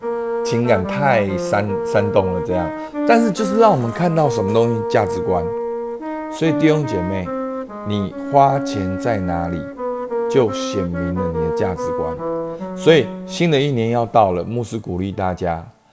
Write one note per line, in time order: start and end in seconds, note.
0.01 0.63 A#3
0.63 0.82 A3
0.82 1.24 G3
1.27 1.66 F3
1.66 2.48 A#3
2.48 2.90 D#4
2.92 3.34 D4
3.35 3.77 C4
3.79 4.21 G#3
4.21 5.99 A#3
5.99 6.41 D#4
6.43 6.81 D4
6.81 7.23 D#4
7.23 7.65 C4
7.68 8.08 G#3
8.08 9.76 C#4
9.76 10.07 B3
10.09 10.46 A#3
10.46 10.88 C4
10.92 11.13 C#4
11.14 11.32 B3
11.32 11.74 A#3
11.74 12.16 B3
12.17 12.58 E3
12.58 13.42 F#3